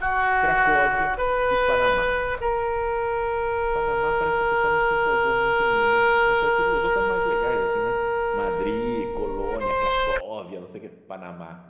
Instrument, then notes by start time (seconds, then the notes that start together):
oboe
0.00 F#4
1.17 B4
2.40 A#4
9.59 C5